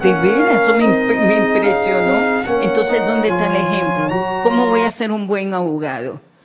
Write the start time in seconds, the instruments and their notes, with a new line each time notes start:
0.00 tuba A#3, trombone C#4, horn A#4, trumpet F#5
0.39 trumpet F5
0.79 tuba C4, trombone D#4, trumpet D#5
1.21 horn G#4
1.63 tuba C#4, trumpet F5
2.03 tuba C4
2.43 tuba A#3, trombone C#4, horn C#5, trumpet F#5
2.88 trombone D#4
3.26 tuba F3, trombone F4, trumpet G#5
4.09 tuba F#3, trombone F#4, trumpet A#5
4.49 trombone F4